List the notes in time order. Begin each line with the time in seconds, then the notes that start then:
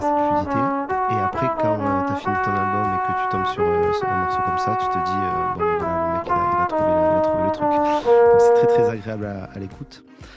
0.00 D4
0.44 C#4
0.88 F#4
1.34 E4
1.56 D#4
1.78 C#4
2.25 F#4
3.56 G#4
4.01 F#4
5.59 G#4
5.81 E4
6.28 F4
6.70 D#4
7.58 D4
8.05 A#3